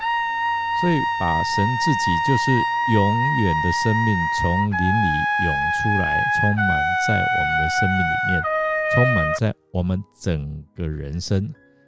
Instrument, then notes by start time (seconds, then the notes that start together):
trumpet
0.00 A#5
4.71 G#5
6.57 F#5
8.43 D#5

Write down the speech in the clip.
所以，把神自己就是永远的生命从林里涌出来，充满在我们的生命里面。充满在我们整个人生，